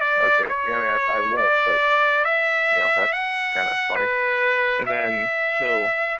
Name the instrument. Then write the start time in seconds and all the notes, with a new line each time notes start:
trumpet
0.00 D5
0.48 C#5
1.36 D5
2.25 E5
3.12 F#5
3.95 B4
4.86 E5